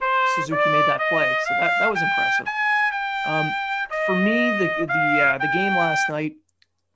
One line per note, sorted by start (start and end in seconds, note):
0.00 0.49 C5
0.51 0.98 D5
0.98 1.45 D#5
1.45 1.93 F5
1.94 2.43 G5
2.45 2.91 G#5
2.91 3.89 G5
3.90 4.87 D#5
4.88 5.36 F5
5.39 6.11 G5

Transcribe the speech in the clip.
Suzuki made that play, so that that was impressive. Um, for me, the the uh, the game last night,